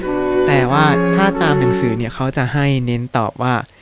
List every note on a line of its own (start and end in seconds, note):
0.00 0.68 B2
0.00 0.66 D4
0.00 0.65 F#4
0.00 0.67 B4
0.66 1.33 F3
0.66 1.97 C#4
0.66 1.34 G#4
0.66 1.33 C#5
1.33 1.98 F#3
1.33 1.99 F#4
1.33 1.98 A4